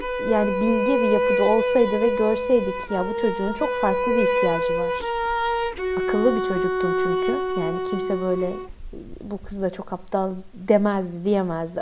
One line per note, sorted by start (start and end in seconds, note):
0.00 2.87 B4
2.87 3.59 A#4
3.59 5.00 B4
5.00 5.73 A#4
5.78 8.67 F#4